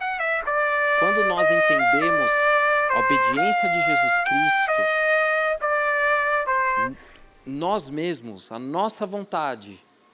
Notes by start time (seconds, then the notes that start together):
0.00 F#5
0.19 E5
0.46 D5
1.36 D#5
1.79 F5
2.01 D5
2.89 C5
3.36 F5
4.25 G5
4.67 D#5
5.61 D5
6.46 C5